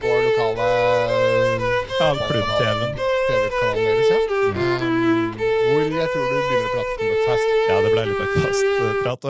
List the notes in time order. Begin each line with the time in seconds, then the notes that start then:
0.01 A4
0.56 B4
1.07 C5
1.58 B4
1.88 C5
2.13 D5
2.97 C5
3.50 B4
3.74 A4
4.27 G4
4.55 F4
4.79 E4
5.38 A4
5.90 B4
6.97 A4
8.03 G4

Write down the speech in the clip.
på lokale Ja, klubb-TV-en. TV-kanalen deres, ja. Mm. Um, hvor jeg tror du begynner å prate litt om Buckfast. Ja, det ble litt Buckfast-prat.